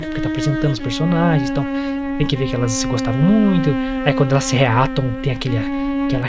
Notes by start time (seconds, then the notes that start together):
0.00 D#4
0.78 C#4
2.33 C4
5.46 C#4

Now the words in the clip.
porque tá apresentando os personagens. Então tem que ver que elas se gostavam muito. Aí quando elas se reatam, tem aquele que ela